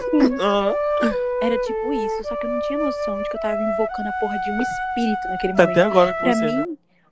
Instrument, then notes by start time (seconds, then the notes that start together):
flute
0.00 B4
0.29 C#5
0.58 D5
1.10 B4
1.66 A4
2.23 D5
3.34 E5
3.88 F#5
5.54 E5